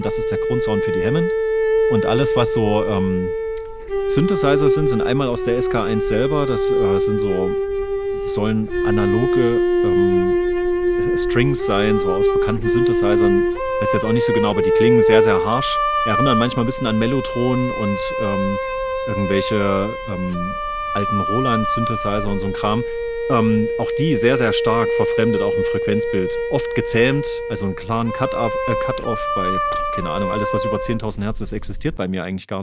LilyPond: \new Staff \with { instrumentName = "viola" } { \time 4/4 \tempo 4 = 62 a'1 | g'4. fis'8 g'2~ | g'4 f'2. | g'4 f'4 c''8 ais'8 a'4 |
d''4 c''2.~ | c''4 d''2 ais'4~ | ais'1~ | ais'4 c''4 d''4 c''4 | }